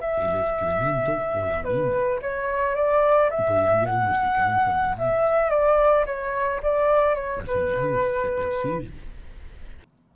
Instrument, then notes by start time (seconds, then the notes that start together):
flute
0.00 E5
1.64 B4
2.21 C#5
2.74 D5
3.30 E5
3.85 F#5
4.98 E5
5.49 D5
6.06 C#5
6.62 D5
7.14 C#5
7.47 B4